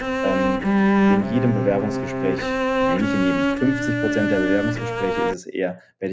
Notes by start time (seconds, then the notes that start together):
0.00 C4
0.63 G3
1.20 C3
2.40 C4
3.00 C#4
3.57 D4
4.77 A#3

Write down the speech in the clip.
Ähm, in jedem Bewerbungsgespräch, nein, nicht in jedem, 50 Prozent der Bewerbungsgespräche ist es eher, werde